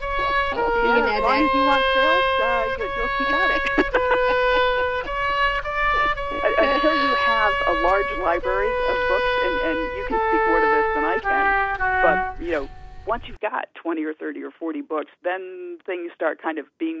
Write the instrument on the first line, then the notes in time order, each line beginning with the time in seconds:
oboe
0.00 C#5
0.56 A#4
1.14 C5
2.79 C#5
3.92 B4
5.05 C#5
5.63 D5
6.16 C#5
8.42 B4
10.10 A4
11.23 G4
11.78 F#4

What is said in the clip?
yeah, as long that. as you want sales, uh, you, you'll keep at it. Until you have a large library of books, and, and you can speak more to this than I can, but mm-hmm. you know, once you've got 20 or 30 or 40 books, then things start kind of being